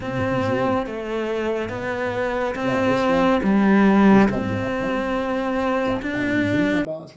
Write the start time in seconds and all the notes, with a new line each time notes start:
0.00 C4
0.86 A3
1.69 B3
2.55 C4
3.43 G3
4.29 C4
6.02 D4